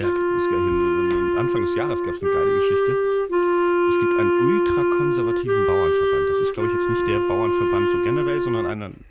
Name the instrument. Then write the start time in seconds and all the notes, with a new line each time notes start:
clarinet
0.00 F4
2.20 G4
3.29 F4
5.44 G4
6.56 F4